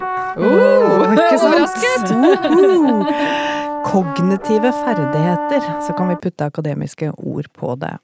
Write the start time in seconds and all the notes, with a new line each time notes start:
0.00 F#4
0.42 B4
0.80 A4
1.39 G4
1.64 F#4
2.80 D4
4.00 C#4
4.41 D4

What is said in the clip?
Oh, Overrasket! Kognitive ferdigheter, så kan vi putte akademiske ord på det.